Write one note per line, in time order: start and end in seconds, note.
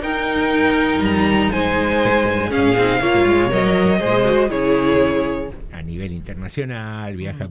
0.00 2.49 D#4
0.00 0.99 D#4
0.00 1.51 A#4
0.00 1.02 G5
0.99 1.49 G3
0.99 1.51 A#5
1.51 2.51 G#3
1.51 2.49 C5
1.51 2.51 G#5
2.49 2.74 C#4
2.49 2.76 C#4
2.49 2.99 G#4
2.49 3.51 F5
2.76 3.00 C4
2.76 3.02 D#4
3.00 3.25 A#3
3.00 3.49 F4
3.00 3.99 C#5
3.26 3.51 G#3
3.49 4.00 F#3
3.49 3.99 A#4
3.49 4.51 D#5
3.99 4.50 G#3
3.99 4.24 G#4
3.99 4.49 C5
4.24 4.49 F#4
4.49 5.50 C#3
4.49 5.49 E4
4.49 5.49 G#4
4.49 5.51 C#5